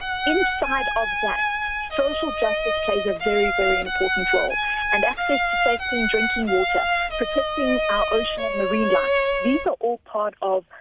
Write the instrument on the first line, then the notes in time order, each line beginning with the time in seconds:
violin
0.00 F#5
0.62 G#5
1.89 D#5
3.20 F5
3.85 F#5
4.49 G#5
5.16 F5
5.79 F#5
6.47 F5
7.10 D#5
8.37 C#5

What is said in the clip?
inside of that, social justice plays a very, very important role. And access to safe, clean drinking water, protecting our ocean and marine life, these are all part of